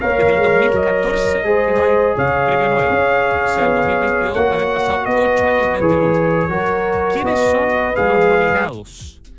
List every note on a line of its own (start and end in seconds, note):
0.00 0.35 A#3
0.00 1.44 A#4
0.00 1.46 C#5
0.00 0.72 F5
0.35 0.71 G#3
0.71 1.43 F#3
0.71 2.17 D#5
1.44 2.16 G#3
1.44 4.33 G#4
1.44 2.16 C5
2.16 2.89 C#3
2.16 5.05 C#5
2.16 4.34 F5
2.89 3.59 C#4
3.59 4.32 B3
4.34 5.05 A#3
4.34 5.81 F#4
4.34 5.05 F#5
5.05 5.78 B3
5.05 6.50 B4
5.05 5.77 D#5
5.79 6.49 E3
5.79 6.49 G#4
5.79 7.24 C#5
6.49 7.21 F#3
6.49 7.94 F#4
6.49 7.22 A#4
7.21 7.94 B3
7.21 8.69 B4
7.21 7.95 D#5
7.95 8.69 G#3
7.95 8.67 G#4
7.95 8.68 F5